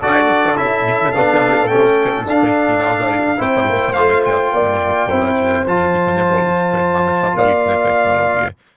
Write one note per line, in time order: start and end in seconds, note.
0.00 0.57 D4
0.00 0.56 F#4
0.00 3.38 A4
0.00 0.57 D5
0.56 1.14 C#4
0.56 1.13 E4
0.56 1.12 E5
1.12 1.68 B3
1.12 1.69 D4
1.12 1.67 F5
1.67 2.24 A3
1.67 2.25 C#4
1.67 2.24 G5
2.26 3.39 D4
2.26 3.36 D4
2.26 3.41 F5
3.36 3.68 C4
3.36 3.93 E4
3.36 4.51 C5
3.36 3.93 G5
3.69 3.97 A#3
3.93 4.52 A3
3.93 5.09 F4
3.93 4.21 F5
4.24 5.66 G5
4.52 5.08 A#3
4.52 5.09 D5
5.09 5.66 C4
5.09 5.66 E4
5.09 7.35 C5
5.66 7.34 F3
5.66 8.49 F4
5.66 7.36 A5
7.34 8.47 A#3
7.34 8.49 D5
7.34 8.49 F5